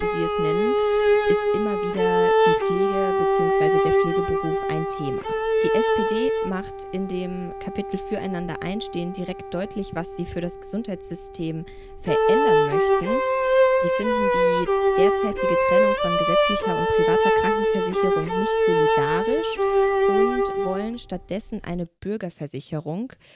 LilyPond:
\new Staff \with { instrumentName = "violin" } { \time 4/4 \tempo 4 = 92 gis'2. a'4 | g'1 | a'2 g'2~ | g'1~ |
g'2~ g'8 a'4 g'8 | c''4. b'4 g'4 c''8~ | c''8 d''4 a'2 g'8 | a'2 g'2 | }